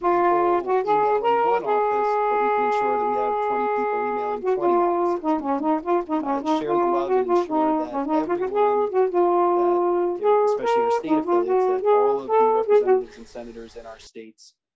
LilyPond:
\new Staff \with { instrumentName = "saxophone" } { \time 4/4 \tempo 4 = 147 f'4. fis'8 gis'4 ais'4 | gis'1~ | gis'2~ gis'8. fis'8 f'8.~ | f'8. dis'8 cis'8 dis'8 f'8 dis'8 cis'8 dis'16~ |
dis'16 f'4 fis'8 f'8 dis'4 cis'8 dis'16~ | dis'16 f'16 fis'16 gis'4 fis'8 f'4.~ f'16~ | f'4 gis'4 ais'4 dis'8 f'8 | fis'4 gis'4 a'4 gis'8 fis'8 | }